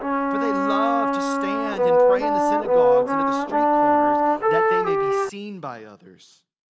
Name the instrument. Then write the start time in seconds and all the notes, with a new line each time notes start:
trombone
0.00 C#4
1.76 B3
2.19 D4
2.64 B3
3.05 C#4
3.51 D4
4.42 A4
4.84 G4